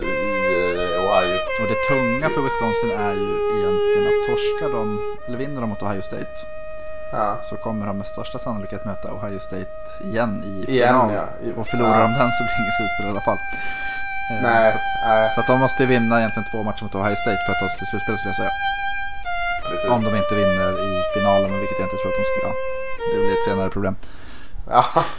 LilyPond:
\new Staff \with { instrumentName = "violin" } { \time 4/4 \tempo 4 = 81 c''4 dis''4 c''4 ais'4 | gis'2. dis''4~ | dis''1~ | dis''2.~ dis''8. f''16~ |
f''4.~ f''16 g''2~ g''16~ | g''2. f''4 | g''2 f''8 dis''8 d''4 | dis''8 d''8 c''2 ais'4 | }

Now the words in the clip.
i eh, Ohio. Och det tunga för Wisconsin är ju egentligen att torska dem, eller vinner de mot Ohio State Ja. så kommer de med största sannolikhet möta Ohio State igen i Igen, final. ja. Och förlorar ja. de den så blir det inget slutspel i alla fall. Eh, Nej, Så, nej, så att de måste vinna egentligen två matcher mot Ohio State för att ta sig till slutspel skulle jag säga. precis. Om de inte vinner i finalen, vilket jag inte tror att de ska. Ja, det blir ett senare problem. Ja,